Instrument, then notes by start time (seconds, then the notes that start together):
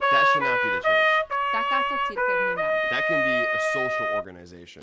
trumpet
0.00 C#5
0.40 B4
0.83 D#5
1.30 C#5
2.15 B4
2.56 D#5